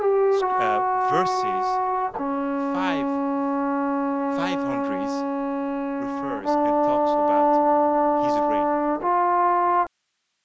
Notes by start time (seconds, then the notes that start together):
0.00 G4
0.41 F#4
2.17 C#4
6.43 D4
9.02 F4